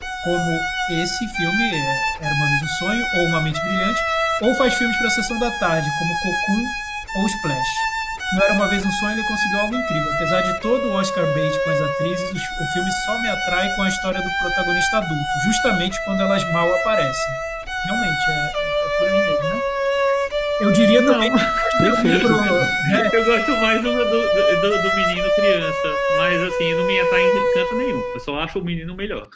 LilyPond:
\new Staff \with { instrumentName = "violin" } { \time 4/4 \tempo 4 = 68 fis''4. g''8 a''8 gis''8 fis''4 | e''4 fis''4 gis''2 | a''4~ a''16 fis''16 gis''16 fis''16 gis''4 e''4 | cis''2 fis''2 |
g''4 fis''4 e''2 | fis''4 d''4 cis''4 d''4 | e''4 fis''4 e''4 d''4 | e''8 d''8 cis''4 b'2 | }